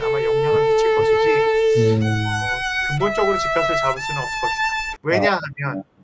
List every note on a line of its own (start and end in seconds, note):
0.00 1.97 A4
2.01 2.99 F#5
3.00 3.96 E5
3.96 4.94 A5